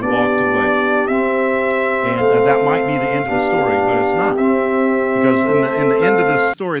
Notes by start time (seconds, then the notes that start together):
0.00 B3 D4 G4 D5
1.07 C4 E5
2.16 A3 A4 F5
3.27 B3 D4 G4
4.36 C4 E5
5.44 A3 A4
6.01 F5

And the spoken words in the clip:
walked away. And uh, that might be the end of the story, but it's not. Because in the, in the end of this story,